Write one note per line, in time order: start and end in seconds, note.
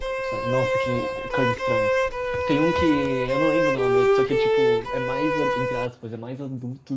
0.00 1.30 C5
1.30 1.56 B4
1.58 2.10 C5
2.11 3.28 B4
3.28 3.76 C5
3.76 4.29 G4
4.29 4.81 A4
4.85 5.87 B4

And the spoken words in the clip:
Nossa, Nossa, que coisa estranha. Tem um que eu não lembro o nome, só que tipo, é mais, entre aspas, é mais adulto